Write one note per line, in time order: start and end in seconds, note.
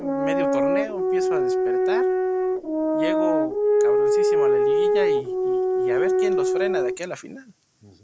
0.00 0.87 C#4
0.87 2.61 F#4
2.63 3.49 D#4
3.49 5.23 G#4
5.23 6.97 F#4